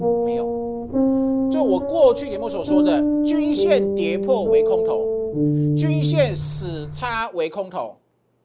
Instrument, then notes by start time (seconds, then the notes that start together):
tuba
0.00 A#3
0.92 C4
1.77 C#4
2.67 D4
3.55 G3
4.44 A3
5.32 D3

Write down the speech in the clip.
没有。就我过去节目所说的，均线跌破为空头，均线死叉为空头，